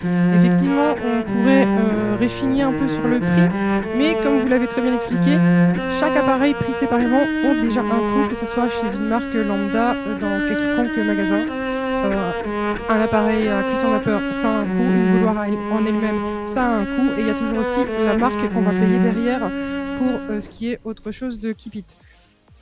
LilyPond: \new Staff \with { instrumentName = "cello" } { \time 4/4 \tempo 4 = 94 f4 ais8 a8 g4 ais,4 | dis4 f8 g8 a4 ais4 | f4 c'4 ais4 dis'4 | gis4 ais4 cis'2 |
d'4 dis'4 c'4 ais8 gis8 | ais4 c'4 cis'4 fis4 | gis2 cis'4. b8 | a8 gis8 fis4 cis'2 | }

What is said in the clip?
Effectivement, on pourrait euh, réfiner un peu sur le prix, mais comme vous l'avez très bien expliqué, chaque appareil pris séparément ont déjà un coût, que ce soit chez une marque lambda euh, dans quelconque magasin. Euh, un appareil à cuisson vapeur, ça a un coût. Une elle- en elle-même, ça a un coût. Et il y a toujours aussi la marque qu'on va payer derrière pour euh, ce qui est autre chose de Keep It.